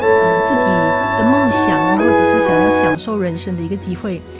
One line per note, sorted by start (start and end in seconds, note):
0.00 0.49 A3
0.00 1.50 E4
0.00 1.97 C#5
0.00 1.98 A5
0.52 1.00 B3
1.00 1.49 C#4
1.49 1.97 D#4
1.49 1.98 F#4
1.97 2.47 E4
1.97 2.44 G#4
1.97 2.95 B4
1.97 2.95 G#5
2.44 2.95 D#4
2.44 2.93 F#4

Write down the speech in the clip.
呃自己的梦想啊，或者是想要享受人生的一个机会，